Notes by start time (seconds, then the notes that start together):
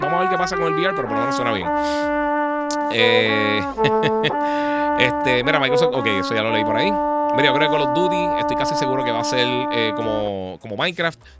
0.00 F#4
0.52 G4
1.06 C#4
1.64 D4
2.96 B3
3.27 C#4
3.75 A3
4.31 D4
5.43 C#4
5.65 B3
5.96 C#4
6.46 D4